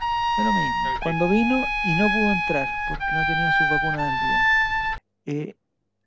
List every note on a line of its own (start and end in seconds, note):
0.00 0.98 A#5
1.01 2.98 G#5
3.00 3.97 G5
3.97 4.96 A5